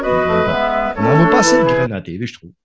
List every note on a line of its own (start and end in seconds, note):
0.00 0.26 B3
0.00 0.47 F#4
0.00 0.95 B4
0.00 0.47 D#5
0.27 0.44 A3
0.44 0.91 G#3
0.44 0.94 B3
0.44 0.93 E5
0.95 1.43 A3
0.95 1.20 C#4
0.95 1.65 A4
0.95 1.40 C#5
1.20 1.41 D4
1.40 1.87 E3
1.40 1.87 E4
1.40 1.87 B4
1.65 1.87 G#4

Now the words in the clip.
Je te même pas. On n'en voit pas assez de graines à la TV, je trouve.